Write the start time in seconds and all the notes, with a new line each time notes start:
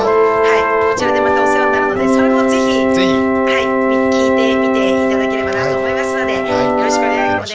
0.00 A3 E4 A4 C5
0.99 B3 D4 G4 D5
1.94 C4 E5
6.46 B3 D4
6.91 F5
7.16 G5